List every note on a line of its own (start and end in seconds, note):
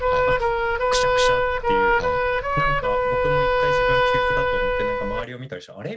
0.00 0.39 B4
0.39 0.79 A#4
0.79 1.60 B4
1.63 2.02 A#4
2.02 2.42 B4
2.42 2.82 C#5
2.82 5.24 B4